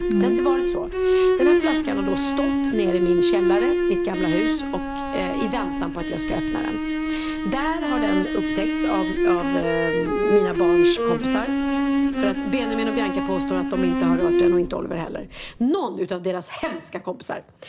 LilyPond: \new Staff \with { instrumentName = "viola" } { \time 4/4 \tempo 4 = 131 f'2 fis'4 f'8 dis'8 | cis'2 f'2~ | f'4 dis'4 cis'2~ | cis'4 dis'2.~ |
dis'4 d'4 dis'2 | f'8 cis'8 ais'4 gis'4 f'4 | ais8 c'8 cis'4. c'8 cis'4~ | cis'2 c'4 f'4 | }